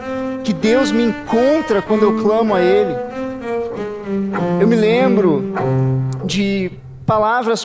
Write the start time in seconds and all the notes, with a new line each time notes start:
0.00 C4
0.64 D4
1.27 D#4
1.87 A3
2.49 B3
3.10 C4
3.40 A#3
3.75 G#3
4.04 G3
4.37 F3
4.94 G3
5.60 C3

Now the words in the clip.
Que Deus me encontra quando eu clamo a Ele. Eu me lembro de palavras